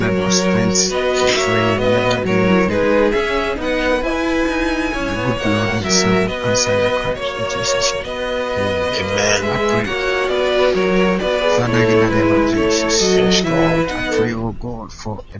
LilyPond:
<<
  \new Staff \with { instrumentName = "violin" } { \time 4/4 \tempo 4 = 134 cis''2 dis''4 e''4 | dis''4 cis''4 b'4 e''4 | fis''4 gis''2. | fis''4 e''4 dis''2 |
cis''2 dis''2~ | dis''4 e''4 fis''4 d''4 | cis''4 d''4 cis''4 b'4 | cis''4 dis''4 e''4 fis''4 | }
  \new Staff \with { instrumentName = "violin" } { \time 4/4 ais'2 b'4 cis''4 | b'4 ais'4 gis'2 | b'2. cis''4~ | cis''4 ais'4 b'2 |
cis''2 b'2~ | b'2 cis''4 b'4 | ais'4 b'4 e'2 | a'2 b'4. a'8 | }
  \new Staff \with { instrumentName = "viola" } { \time 4/4 fis'1~ | fis'4. e'8 dis'4 cis'4 | dis'4 e'2. | fis'1~ |
fis'1~ | fis'4 gis'4 fis'2~ | fis'4. gis'8 a'4 e'4~ | e'4 fis'4 e'4 dis'4 | }
  \new Staff \with { instrumentName = "cello" } { \time 4/4 fis2 b4 ais4 | b4 fis4 gis4 cis'4 | b4 e'4 dis'4 cis'8 b8 | ais4 fis4 b2 |
ais2 b2 | ais4 gis4 ais4 b4 | fis4 b4 a4 gis4 | a4 fis4 e4 b4 | }
>>